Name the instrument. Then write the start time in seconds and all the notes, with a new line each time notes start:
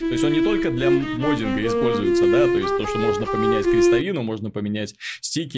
viola
0.01 E4
0.81 F4
1.01 D#4
1.20 D4
1.42 C4
1.63 A#3
2.02 F4
2.61 G4
2.83 G#4
3.25 G4
3.63 F4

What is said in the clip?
То есть он не только для моддинга используется, да, то есть то, что можно поменять крестовину, можно поменять стики.